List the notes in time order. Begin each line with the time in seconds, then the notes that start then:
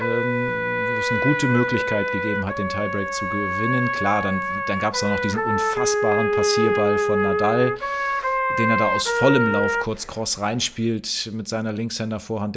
0.00 B4
2.47 C#5
4.92 B4
5.36 A4
5.75 G#4
7.80 C#5
8.23 C5
9.06 A#4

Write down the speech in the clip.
ähm, wo es eine gute Möglichkeit gegeben hat, den Tiebreak zu gewinnen. Klar, dann, dann gab es auch noch diesen unfassbaren Passierball von Nadal, den er da aus vollem Lauf kurz cross reinspielt mit seiner Linkshänder-Vorhand.